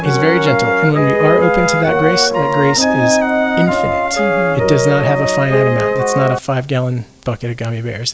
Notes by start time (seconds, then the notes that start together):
0.00 F#3 C#4 A#4 F#5
0.46 F5
0.93 G#3 G#4 B4 D#5
1.41 F5
1.84 A#3 F#4 C#5 F#5
2.32 F4 A#5
2.76 C4 D#4 D#5 G#5
3.21 F#5
3.66 C#4 F4 F5
4.12 G#4 C#5
4.58 F#3 A#4 D#5
5.02 D#4
5.49 G#3 G#4 C5
5.98 F#4